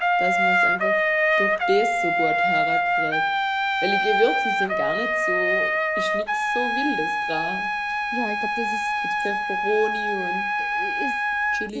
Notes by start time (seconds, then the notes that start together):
0.00 F5
0.79 D#5
1.59 F5
3.11 G5
4.69 D#5
6.26 G#5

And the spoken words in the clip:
dass man es einfach durch das so gut herkriegt. Weil die Gewürze sind gar nicht so, ist nichts so Wildes dran. Ja, ich glaube, das ist. Mit Pfefferoni und ist, Chili.